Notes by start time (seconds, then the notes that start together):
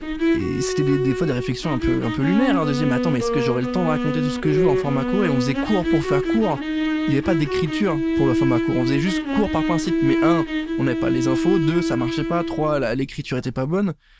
0.01 D#4
0.19 E4
0.39 F#4
1.63 D#4
1.80 E4
2.02 D#4
2.20 C#4
2.61 B3
3.19 A#3
3.62 B3
4.43 F#3
4.84 B3
5.54 C#4
5.65 D#4
5.83 E4
6.03 F#4
6.24 E4
6.41 D#4
6.56 C#4 D#4
7.24 E4
7.46 F#4
7.66 D#4
7.84 E4
9.05 D#4
9.24 C#4
9.44 D#4
9.87 E4
10.46 D#4
10.66 E4